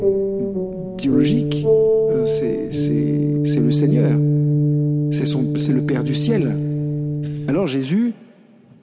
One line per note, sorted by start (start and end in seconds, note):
0.00 0.53 G3
0.53 1.08 F#3
1.10 1.62 D3
1.62 2.70 A3
2.70 7.61 D3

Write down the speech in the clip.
biologique euh, c'est le Seigneur, c'est le Père du ciel. Alors Jésus